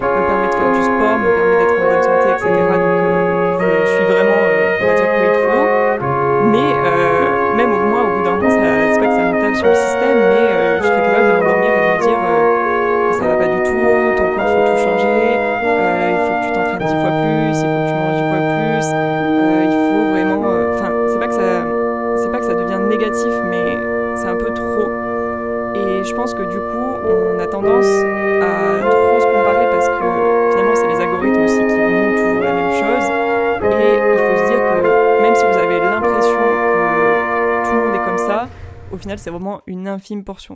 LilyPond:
<<
  \new Staff \with { instrumentName = "trumpet" } { \time 4/4 \tempo 4 = 50 cis''2. dis''4~ | dis''4 cis''2 dis''8 f''16 dis''16 | fis''4 f''8 dis''8 cis''4 dis''4 | f''2 g''2~ |
g''4 d''2.~ | d''2. dis''4 | f''4 cis''4 dis''4 f''4 | dis''4 f''4 d''2 | }
  \new Staff \with { instrumentName = "horn" } { \time 4/4 gis'4 ais'8 c''8 cis''2 | c''4 gis'2. | cis''4 b'4 ais'8 gis'8 fis'4 | b'4 ais'2.~ |
ais'1~ | ais'1 | c''4 ais'4 gis'4. ais'8 | c''2 ais'2 | }
  \new Staff \with { instrumentName = "trombone" } { \time 4/4 f'4. fis'8 gis'4 ais'4 | gis'8 fis'8 f'2 dis'4 | ais'4 gis'8 fis'8 f'4 dis'4~ | dis'4 d'4 dis'2~ |
dis'4 f'2.~ | f'2. g'4 | f'2 dis'4 cis'4 | gis'8 fis'8 f'2. | }
  \new Staff \with { instrumentName = "tuba" } { \time 4/4 cis'8 c'8 ais4 f4 fis4 | gis4 cis4 cis'4 c'4 | ais4 gis4 ais4 b8 ais8 | gis4 ais4 dis2 |
dis'4 ais2.~ | ais2~ ais8 a8 g4 | a4 ais4 c'4 cis'4 | gis4 a4 ais2 | }
>>